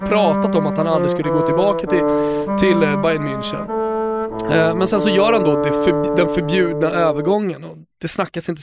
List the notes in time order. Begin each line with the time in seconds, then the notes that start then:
0.00 G3
0.89 F3
1.20 E3
1.85 D3
2.45 G3
3.06 G#3
3.67 A3
4.30 A2
4.90 D3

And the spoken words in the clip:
pratat om att han aldrig skulle gå tillbaka till, till eh, Bayern München. Eh, men sen så gör han då för, den förbjudna övergången och det snackas inte